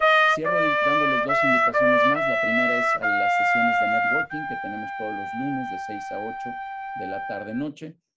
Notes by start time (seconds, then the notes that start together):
0.00 D#5
0.44 D5
1.28 E5
1.73 D5
2.15 E5
3.01 F5
4.29 G5